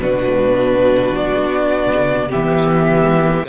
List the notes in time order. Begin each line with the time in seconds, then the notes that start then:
0.00 B2 D4 F#4 B4
1.14 B3 D5
2.29 E3 B3 G4 E5